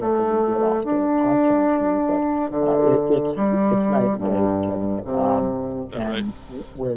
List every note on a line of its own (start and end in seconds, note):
0.00 0.83 A3
0.83 2.50 D4
2.50 3.33 D3
3.36 4.17 G3
4.17 5.01 G2
5.04 5.87 C3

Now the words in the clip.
after we get off the podcast here. But uh, it, it's it's night and day, Kevin. Um, that right? and we're